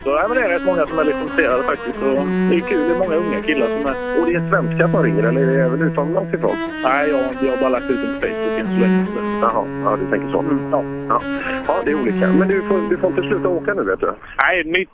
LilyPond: \new Staff \with { instrumentName = "cello" } { \time 4/4 \tempo 4 = 139 e'8 dis'8 cis'4 c'4 cis'8 b8 | ais8 gis8 fis4 b4 gis4 | a4 b4 e2~ | e2. e'8 dis'8 |
cis'4 c'4 cis'4 a4 | fis4 gis4 cis2~ | cis2 cis'8 c'8 ais8 gis8 | fis4 gis4 cis2 | }